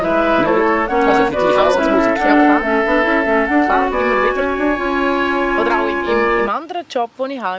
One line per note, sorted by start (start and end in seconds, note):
0.00 0.44 G#3
0.00 0.86 E4
0.00 0.45 B4
0.00 0.45 E5
0.44 0.87 A3
0.44 0.88 A4
0.44 0.87 C#5
0.87 1.32 A#3
0.87 1.31 C#4
0.87 1.31 C#5
0.87 1.30 F#5
1.31 1.73 B3
1.31 1.75 F#4
1.31 1.96 B4
1.31 1.75 D5
1.73 2.16 C#4
1.73 2.18 E4
1.73 2.15 E5
1.97 3.91 A4
2.15 2.61 D4
2.15 2.60 D4
2.15 2.59 F#5
2.60 2.82 A3
2.60 2.84 C#4
2.60 3.46 E5
2.85 3.05 B3
2.85 3.02 D4
3.02 3.25 C#4
3.02 3.23 E4
3.25 3.47 A3
3.25 3.48 C#4
3.46 3.69 D4
3.46 3.67 D4
3.46 3.89 F#5
3.67 3.90 C#4
3.67 4.75 F#4
3.90 4.33 B3
3.90 4.35 D5
3.90 6.49 G#5
4.35 4.57 C#4
4.35 6.05 C#5
4.57 4.78 D4
4.76 6.05 C#4
4.76 6.49 F4
6.05 6.48 A#3
6.05 6.48 D5